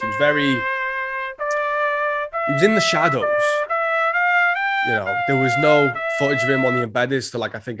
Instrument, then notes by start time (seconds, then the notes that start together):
trumpet
0.00 C5
1.38 D5
2.32 E5
3.19 D5
3.68 E5
4.13 F5
4.55 G5
5.05 F5
5.94 E5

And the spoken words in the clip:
He was very he was in the shadows. You know, there was no footage of him on the embedded to like I think